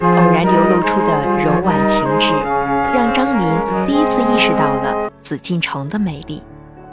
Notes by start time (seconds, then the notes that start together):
0.00 F3 F4 G#4 C5
0.40 G3 D#4 A#4 D#5
0.80 G#3 G#4 C5
1.21 G3 F4
1.43 F3 C#5
1.61 G3 D#4 A#4 D#5
2.00 G#3 G#4 C5
2.43 C#3 C#4 F5
2.87 C#4
3.05 C4
3.26 A#3 A#4
3.47 G#3
3.70 F#3 D#5
3.87 G#3 C4 G#4